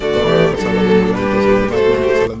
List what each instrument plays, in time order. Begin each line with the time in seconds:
0.00 cello D3, viola A3, violin F#4 D5
0.24 cello E3, violin G4
0.54 cello F#3, viola D4, violin A4
1.14 cello G3, violin G4 B4
1.69 cello A3, viola F#4, violin A4 C5
2.02 violin G4
2.14 violin A4